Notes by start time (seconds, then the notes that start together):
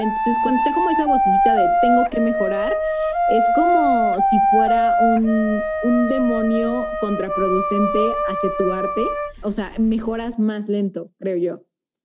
0.00 A5
1.05 G5
1.56 F5
2.11 D#5
3.12 F5
4.16 G5
4.67 F5
5.23 D#5
7.26 D5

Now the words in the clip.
Entonces, cuando está como esa vocecita de tengo que mejorar, es como si fuera un, demonio contraproducente hacia tu arte. O sea, mejoras más lento, creo yo.